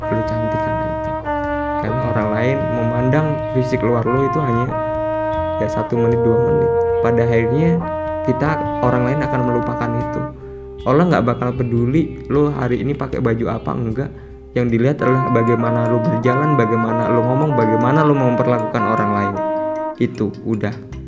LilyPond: \new Staff \with { instrumentName = "trombone" } { \time 4/4 \tempo 4 = 96 dis'2 d'4 dis'4~ | dis'2~ dis'8 f'4 dis'8~ | dis'4. ais2~ ais8~ | ais8 dis'4 d'2~ d'8~ |
d'8 g'2.~ g'8~ | g'1 | f'4 dis'4 f'4 dis'4 | d'4 dis'4 f'4 dis'4 | }